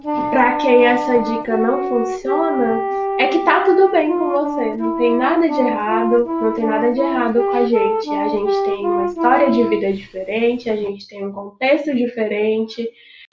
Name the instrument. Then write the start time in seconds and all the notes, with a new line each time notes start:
saxophone
0.00 D4
1.45 F#4
2.21 G4
4.04 F4
4.39 D4
4.75 E4
5.45 D4
5.84 F4
6.22 E4
6.58 D4
6.94 E4
7.32 G4
7.69 A4
8.03 D4
8.40 G4
8.78 F4
9.13 E4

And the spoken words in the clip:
para quem essa dica não funciona, é que tá tudo bem com você, não tem nada de errado, não tem nada de errado com a gente. A gente tem uma história de vida diferente, a gente tem um contexto diferente,